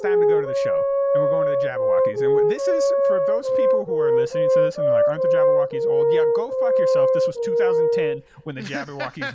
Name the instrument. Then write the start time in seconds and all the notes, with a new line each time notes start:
horn
0.00 G#4
0.43 C#5
1.73 C5
2.13 G#4
2.55 C#5
3.42 C5
3.87 A#4
4.30 C5
4.75 D5
5.16 C5
5.71 A#4
6.48 C5
7.35 A#4